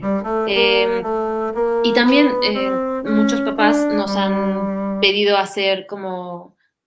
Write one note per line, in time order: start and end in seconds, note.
0.02 0.23 G3
0.23 0.48 A3
0.54 1.02 A#3
1.02 1.53 A3
1.54 2.02 A#3
2.02 2.52 B3
2.53 3.03 C4
3.03 3.54 C#4
3.57 4.05 D4
4.05 5.07 G3